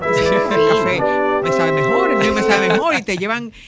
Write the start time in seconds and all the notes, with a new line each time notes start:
0.00 G#3 E4 B4 E5
0.24 D5
0.49 A3 A4 C5
0.97 B3 D4 G4 D5
1.42 C4 E5
1.88 A#3
2.35 A3 A4 F#5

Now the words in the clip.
Dice, no, pero el Fino. café me sabe mejor, el mío me sabe mejor y te llevan